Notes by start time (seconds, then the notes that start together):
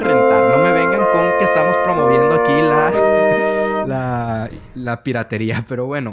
0.00 A3 C4 C5 F5
0.98 F4 D#5
1.94 A#3 A#4 D5
2.92 G3 D#4 D#5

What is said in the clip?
rentar. No me vengan con que estamos promoviendo aquí la, la, la piratería, pero bueno.